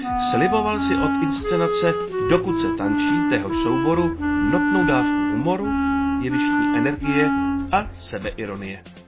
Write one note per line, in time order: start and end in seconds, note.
0.00 0.70 B3
0.71 1.41 C#4
1.41 2.09 G#4
2.09 2.43 F#4
2.43 2.77 E4
2.77 3.45 D4
3.45 4.15 E4
4.17 5.57 D4
5.59 6.26 C#4
6.26 6.96 D4
6.99 7.69 C#4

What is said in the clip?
sliboval si od inscenace Dokud se tančí téhož souboru notnou dávku humoru, jevištní energie a sebeironie.